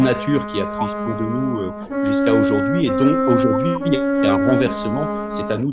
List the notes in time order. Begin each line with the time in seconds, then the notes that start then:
0.00 G#3
1.89 C#4
2.85 C4
3.78 C#4
4.64 G#3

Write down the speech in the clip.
nature qui a pris soin de nous euh, jusqu'à aujourd'hui et dont aujourd'hui il y a un renversement. C'est à nous